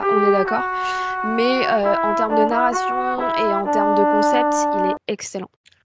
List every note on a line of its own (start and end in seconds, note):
0.01 0.46 G4
0.46 1.82 F#4
1.84 2.29 E4
2.29 2.51 D4
2.51 2.72 E4
2.72 3.17 F#4
3.19 3.64 E4
3.64 4.97 D4